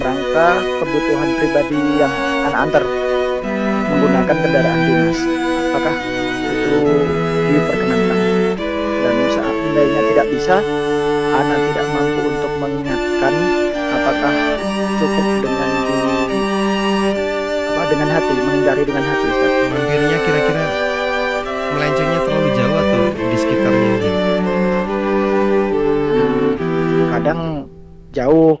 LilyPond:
<<
  \new Staff \with { instrumentName = "violin" } { \time 4/4 \tempo 4 = 70 dis''4 gis''4 fis''4 dis''4 | e''4 g''4 fis''2 | e''2 d''4 cis''4 | fis''2. a''4 |
g''4 ais''4 a''8 ais''16 a''16 ais''4 | a''2 g''4 fis''4 | g''4 e''4 d''4 c''4 | d''8 c''8 b'4 a'4 g'4 | }
  \new Staff \with { instrumentName = "violin" } { \time 4/4 b'2 cis''4 b'4~ | b'2.~ b'8 a'8 | gis'4 a'4 b'4 a'4~ | a'2. d''4~ |
d''2 dis''4 d''4~ | d''2 ais'8 c''8 d''4~ | d''4. c''4 b'8 a'4~ | a'4 g'4. fis'8 e'4 | }
  \new Staff \with { instrumentName = "viola" } { \time 4/4 fis'4 e'4 cis'4 fis'4 | b4 e'2 dis'4 | b2 e'2 | d'2. f'4 |
d'4 g'2.~ | g'4 fis'4 g'4 a'4 | g'2~ g'8. f'16 e'4 | d'2~ d'8 c'8 b4 | }
  \new Staff \with { instrumentName = "cello" } { \time 4/4 b4 e'4 ais4 b4 | g8 fis8 e4 b4 b,4 | e4 fis4 gis4 a4 | d2. d'4 |
ais8 a8 g4 c'4 g4 | d'2 dis'4 d'8 c'8 | b4 c'4 g4 a8 g8 | fis4 g4 d4 e4 | }
>>